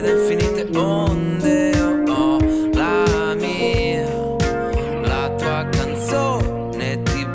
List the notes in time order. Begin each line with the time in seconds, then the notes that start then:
0.00 G#3
0.68 E3
1.41 D4
2.14 D#4
2.84 G#3
3.58 A#3